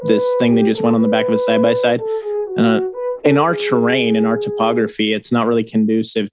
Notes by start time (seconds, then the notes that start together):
0.00 B4
0.48 G4
0.74 A4
0.97 B4
1.97 A4
2.22 G#4
2.46 F#4
2.93 B4
3.23 A4
3.45 G#4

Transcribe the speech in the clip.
this thing that just went on the back of a side by side. in our terrain, in our topography, it's not really conducive